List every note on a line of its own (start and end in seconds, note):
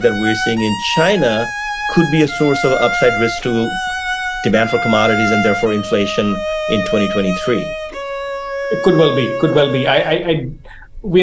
0.00 0.56 F#5
0.56 1.13 A#5
1.14 2.27 G#5
2.27 3.41 F5
3.42 4.52 F#5
4.52 5.65 F5
5.65 7.91 D#5
7.93 10.19 C#5